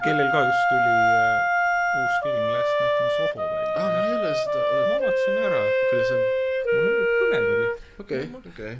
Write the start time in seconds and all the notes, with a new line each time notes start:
0.00 F5
2.22 D5
3.36 D#5
4.45 D5
4.99 C5
6.65 A#4